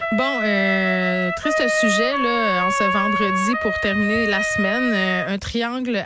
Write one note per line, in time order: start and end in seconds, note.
0.00 1.41 E5
1.42 2.12 D#5
2.12 3.53 C#5
3.53 5.29 D#5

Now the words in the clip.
Bon, euh, triste sujet là en ce vendredi pour terminer la semaine, Euh, un triangle